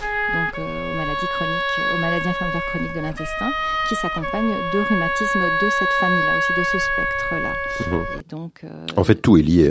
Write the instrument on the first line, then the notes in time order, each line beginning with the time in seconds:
oboe
0.00 G#4
0.53 C#5
3.16 D#5
4.21 C#5